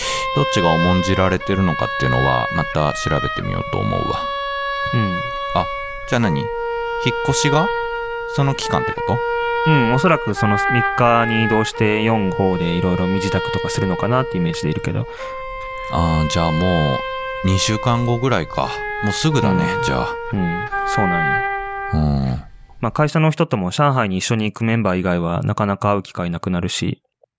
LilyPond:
\new Staff \with { instrumentName = "oboe" } { \time 4/4 \tempo 4 = 87 c''2 cis''2 | dis''4 cis''2.~ | cis''4 ais'2.~ | ais'8 a'8 ais'2 g'4 |
gis'4 ais'2.~ | ais'2 c''2~ | c''2. gis'4 | ais'4. gis'8 g'2 | }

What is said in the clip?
どっちが重んじられてるのかっていうのは、また調べてみようと思うわ。うん。じゃあ何？引っ越しが？その期間ってこと？うん、おそらくその3日に移動して4、5でいろいろ身支度とかするのかなってイメージでいるけど。ああ、じゃあも う、2週間後ぐらいか。もうすぐだね、うんじゃうん、そうなんよ。あ。うん。まあ会社の人とも上海に一緒に行くメンバー以外はなかなか会う機会なくなるし、